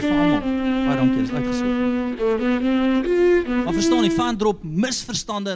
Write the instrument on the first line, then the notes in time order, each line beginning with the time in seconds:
viola
0.00 D4
0.41 C4
1.29 B3
2.19 A3
2.39 B3
2.60 C4
3.04 F4
3.45 B3
3.68 E4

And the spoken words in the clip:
vir almal. Baie dankie, is dit uitgesort nie. Maar verstaan jy, van drop misverstande